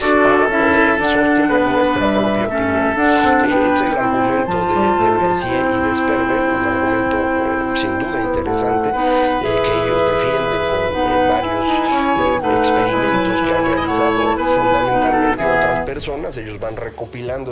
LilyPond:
<<
  \new Staff \with { instrumentName = "flute" } { \time 4/4 \tempo 4 = 121 d''4 e''4 fis''2 | e''2 fis''4 g''4~ | g''4 a''2 g''4~ | g''1~ |
g''4 fis''2 e''4~ | e''2 fis''4 gis''4~ | gis''4 fis''4 gis''2 | fis''8 gis''16 a''16 gis''4 fis''4 e''4 | }
  \new Staff \with { instrumentName = "oboe" } { \time 4/4 a'2. b'4~ | b'4 a'2 b'4 | c''1~ | c''1~ |
c''2 b'2~ | b'1 | cis''4 b'2~ b'8 cis''16 dis''16 | cis''4 b'4. a'8 gis'4 | }
  \new Staff \with { instrumentName = "clarinet" } { \time 4/4 fis'4 e'4 d'2~ | d'4 cis'4 d'2 | e'4 f'2 e'4~ | e'1~ |
e'2 dis'4 gis'4~ | gis'2 dis'4 e'4~ | e'4 dis'4 e'2~ | e'2 dis'4 b4 | }
  \new Staff \with { instrumentName = "bassoon" } { \time 4/4 d'4 cis'4 d'4 b4 | g4 a4 d'8 c'8 b4 | c'4 f8 g8 a8 f8 c'4~ | c'1~ |
c'8 b8 a4 b4 e4~ | e2 b4 e'8 dis'8 | cis'8 b8 a4 gis8 fis8 e4 | a4 b4 b,4 e4 | }
>>